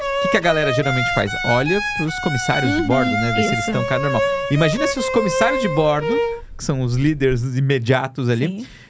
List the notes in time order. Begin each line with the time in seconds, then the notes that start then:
0.00 C#5
0.43 D#5
0.82 F5
1.26 F#5
1.64 G#5
2.07 F#5
2.89 F5
3.72 C#5
4.54 D#5
4.76 C#5
4.95 C5
5.98 A#4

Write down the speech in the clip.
que, que a galera geralmente faz? Olha pros comissários de Uhum, bordo, né? Ver se eles isso. estão cara normal. Imagina se os comissários de bordo, que são os líderes imediatos ali, Sim.